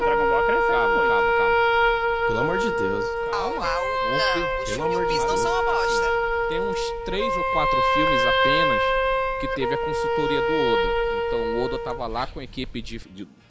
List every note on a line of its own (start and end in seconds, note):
0.00 3.60 A#4
3.63 4.78 C5
4.78 7.18 A#4
7.18 9.58 C5
9.60 12.00 A#4